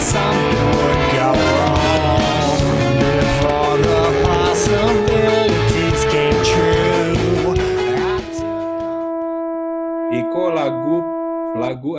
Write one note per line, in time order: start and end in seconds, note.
0.01 1.17 B3
1.17 2.35 D#4
2.35 3.53 C#4
3.54 5.88 G#4
5.88 7.05 A4
7.06 8.22 F#4
8.22 11.75 E4